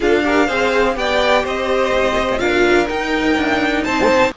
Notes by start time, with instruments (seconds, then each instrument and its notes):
0.00 cello D4, viola F4, violin A4 F5
0.23 viola G4, violin A#4
0.46 cello C4, viola G#4, violin C5
0.94 cello B3, viola G4, violin D5 G5
1.43 cello C4, violin C5 D#5
2.38 cello D4, viola F4, violin A#4 F5
2.87 viola D#4, cello D#4, violin G5
3.37 cello D4
3.84 cello C4, violin C5 A5